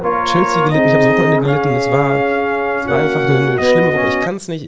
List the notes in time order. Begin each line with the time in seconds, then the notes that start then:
0.00 A#3 F4 A#4 C#5
0.69 C4 D#4 G#4 D#5
1.42 C#4 F5
2.84 A#3 F#4 F#5
3.57 B3 D#5
3.94 C#4